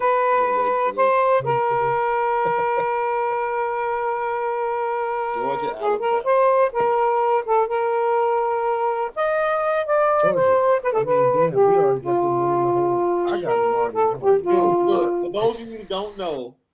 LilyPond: \new Staff \with { instrumentName = "saxophone" } { \time 4/4 \tempo 4 = 125 b'2 c''4 ais'4~ | ais'1~ | ais'1 | gis'8 ais'8 c''4 ais'4. a'8 |
ais'2. dis''4~ | dis''8 d''4 c''4 b'16 a'16 b'4 | g'4 f'2. | ais'4 a'8 g'8 f'2 | }